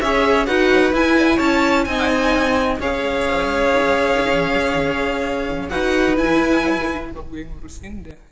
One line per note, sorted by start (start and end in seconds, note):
0.00 0.47 C#4
0.00 0.46 G#4
0.00 0.46 C#5
0.00 0.46 E5
0.46 0.92 D#4
0.46 0.92 F#4
0.46 1.36 B4
0.46 0.92 F#5
0.92 1.39 E4
0.92 1.87 E4
0.92 1.38 G#5
1.36 1.86 C#4
1.36 1.82 C#5
1.36 1.84 A5
1.84 2.79 C4
1.84 2.80 D#4
1.84 2.80 D#5
1.84 2.77 G#5
2.79 5.70 C#4
2.79 5.69 G#4
2.79 5.70 C#5
2.79 5.69 F5
5.69 6.18 D#4
5.69 6.16 F#4
5.69 7.09 B4
5.69 6.15 F#5
6.16 7.09 E4
6.16 7.11 E4
6.16 7.11 G#5